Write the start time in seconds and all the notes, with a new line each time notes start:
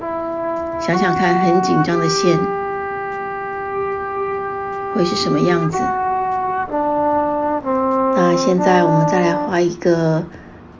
0.00 E4
0.93 F#4
1.88 G4
5.72 F#4
6.68 D4
7.62 C4
8.56 D4